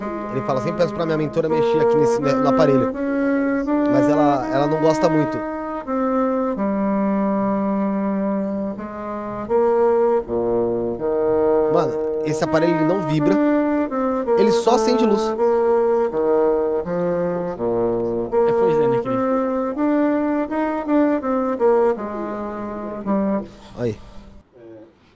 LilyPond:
\new Staff \with { instrumentName = "bassoon" } { \time 4/4 \tempo 4 = 82 gis2 ais4 c'4 | cis'4 d'4 dis'2 | c'4 g2. | gis4 ais4 ais,4 dis4~ |
dis4 dis'4 d'4 c'8 ais8 | a4 ais4 dis4 f4 | ais,4 ais4 c'4 d'4 | dis'8 d'8 c'8 ais8 gis4. g8 | }